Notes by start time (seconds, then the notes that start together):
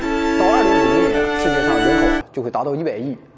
0.00 C#4 E4 A4 A5
1.11 D4 F#5
1.66 E4